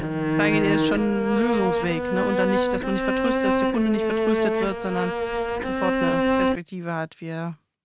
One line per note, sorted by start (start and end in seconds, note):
0.00 0.94 D#3
0.96 1.87 A#3
1.87 2.81 B3
2.82 3.74 C4
3.74 4.67 A3
4.67 5.61 A#3
5.62 6.55 C4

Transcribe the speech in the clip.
zeige dir jetzt schon einen Lösungsweg, ne? Und dann nicht, dass man nicht vertröstet, dass der Kunde nicht vertröstet wird, sondern sofort eine Perspektive hat, wie er